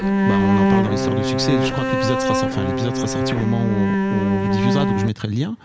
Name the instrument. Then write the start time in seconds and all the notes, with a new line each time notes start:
cello
0.00 G3
0.86 C3
1.70 C4
2.51 C3
3.40 G3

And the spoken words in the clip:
bah on en parle dans l'histoire de succès. Je crois que l'épisode sera sorti, enfin l'épisode sera sorti au moment où on, on diffusera, donc je mettrai le lien.